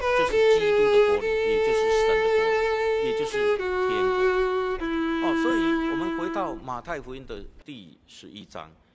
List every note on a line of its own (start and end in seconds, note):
0.00 0.30 B4
0.31 0.60 A4
0.60 1.20 G#4
1.20 3.30 A4
3.32 3.59 G#4
3.59 4.79 F#4
4.79 6.59 E4